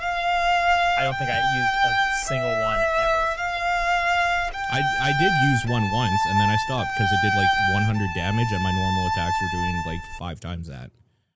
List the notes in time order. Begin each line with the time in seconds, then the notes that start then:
0.00 F5
1.11 G5
2.27 E5
3.37 F5
4.53 G5
5.67 A5
6.77 G5
7.94 A5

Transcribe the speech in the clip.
I don't think I used a single one ever. I I did use one once and then I stopped because it did like 100 damage and my normal attacks were doing like five times that.